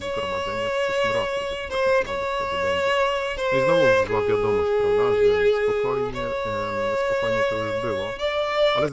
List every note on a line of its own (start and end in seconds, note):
0.00 1.70 C#5
1.70 2.04 C5
2.05 3.37 C#5
3.37 4.05 C5
4.07 6.12 G#4
6.14 8.18 C#5
8.18 8.87 D5